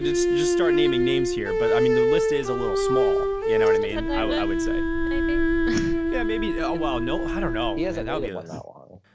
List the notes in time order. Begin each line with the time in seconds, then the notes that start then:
0.00 F4
1.45 A4
2.44 G4
3.41 A4
3.90 E4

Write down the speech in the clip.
Just just start naming names here. But I mean, the list is a little small. You know what I mean? I, I, w- I Nolan? would say. Maybe. Yeah, maybe. Oh well, no, I don't know. He hasn't Man, that'd made be one a- that long.